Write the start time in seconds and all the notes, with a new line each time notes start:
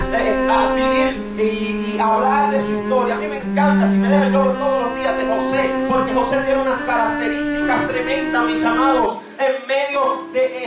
0.00 C4
1.13 G#3
3.42 G3
4.53 C4
6.77 D4
7.90 D#4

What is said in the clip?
eh, vivir y, hablar de su historia, a mí me encanta, si me dejan yo todos los días de José, porque José tiene unas características tremendas, mis amados, en medio de